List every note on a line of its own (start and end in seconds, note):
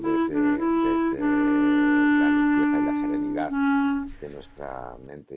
0.00 0.29 E4
0.30 0.57 D4
0.57 1.14 E4
1.17 3.47 D4
3.47 4.05 C#4